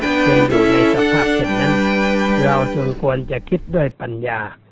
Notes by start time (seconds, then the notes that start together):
0.00 B3 D4 B4 G5
0.49 C#4 E4 A4 E5
0.96 D4 F#5
1.43 G3 B4 G5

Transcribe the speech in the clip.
เป็นอยู่ในสภาพเช่นนั้นเราจึงควรจะคิดด้วยปัญญา